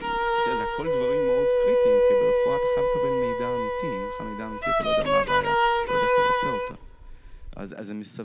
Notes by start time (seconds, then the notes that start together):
0.00 A#4
0.84 B4
4.61 E5
4.83 D#5
5.05 C#5
5.26 B4
5.43 A#4
5.87 B4